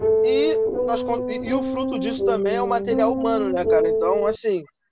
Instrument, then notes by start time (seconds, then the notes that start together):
tuba
0.00 A3
0.73 B3
1.46 C4
2.18 G3
2.89 C4
3.63 A3